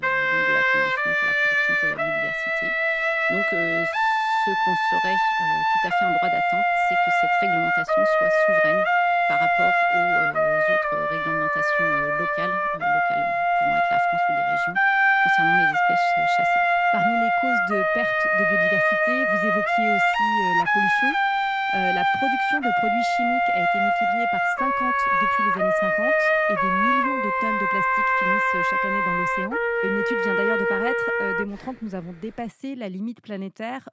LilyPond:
\new Staff \with { instrumentName = "trumpet" } { \time 4/4 \tempo 4 = 61 c''4 d''4 e''2 | a''2 f''2 | dis''4 f''4. dis''8 d''4~ | d''4 f''2 g''4 |
f''2 dis''2 | f''8 ais''8 gis''8 g''4. f''4~ | f''4 cis''4 dis''4 cis''8 c''8~ | c''2 ais'2 | }